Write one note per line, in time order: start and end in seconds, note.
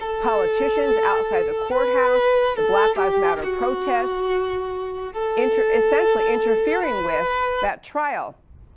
0.00 1.71 A4
1.71 2.56 B4
2.56 2.95 A4
2.95 3.38 G4
3.43 5.12 F#4
5.12 6.83 A4
6.83 7.68 B4